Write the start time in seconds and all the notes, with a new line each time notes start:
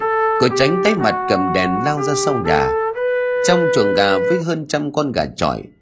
0.00 A4
0.50 G4
0.99 F#4
1.96 G4
2.45 A4
2.95 B4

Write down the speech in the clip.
Cô tránh tay mặt cầm đèn lao ra sau nhà. Trong chuồng gà với hơn trăm con gà trọi